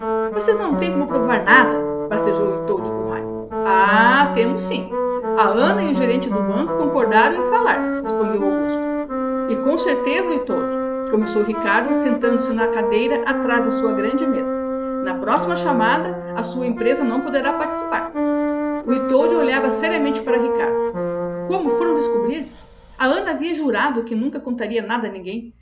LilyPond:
\new Staff \with { instrumentName = "bassoon" } { \time 4/4 \tempo 4 = 86 a8 gis8 fis8 e8 d4 e4 | a,4 a8 g8 fis4 b8 a8 | g8 fis8 g8 e8 a8 b8 cis'8 a8 | d'4 c'4 b4 c'4 |
f'8 e'8 d'8 c'8 ais4 c'4~ | c'2 f2 | f'4 e'4 d'4 c'8 ais8 | a4 ais4 f4 ais4 | }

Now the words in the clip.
Vocês não têm como provar nada, bacejou Itold com raiva. Ah, temos sim. A Ana e o gerente do banco concordaram em falar, respondeu Augusto. E com certeza, Itold, começou Ricardo, sentando-se na cadeira atrás da sua grande mesa. Na próxima chamada, a sua empresa não poderá participar. O Itold olhava seriamente para Ricardo. Como foram descobrir? A Ana havia jurado que nunca contaria nada a ninguém.